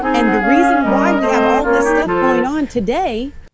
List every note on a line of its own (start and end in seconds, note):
0.00 0.41 C4
0.00 0.41 D#4
0.00 0.84 G#4
0.00 0.22 G#5
0.25 0.41 F#5
0.41 0.81 C#4
0.41 1.22 C#4
0.41 0.81 F5
0.81 1.20 G3
0.81 1.21 A#4
0.81 1.63 D#5
1.20 1.61 A3
1.20 1.63 C4
1.20 1.62 C5
1.62 2.04 A#3
1.62 1.84 C#4
1.62 1.83 F4
1.62 2.04 C#5
1.83 2.04 D#4
1.83 2.04 G4
2.04 2.45 F3
2.04 2.46 F4
2.04 2.48 A4
2.04 2.47 C5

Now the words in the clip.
And the reason why we have all this stuff going on today